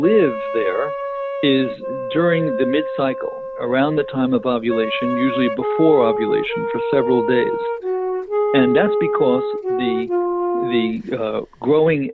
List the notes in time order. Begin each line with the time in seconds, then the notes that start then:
0.00 C#5
1.77 C5
4.67 C#5
5.56 G#4
6.48 A#4
7.79 F#4
8.26 G#4
9.60 F#4
10.05 F4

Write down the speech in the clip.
live there is during the mid cycle, around the time of ovulation, usually before ovulation for several days. And that's because the, the uh, growing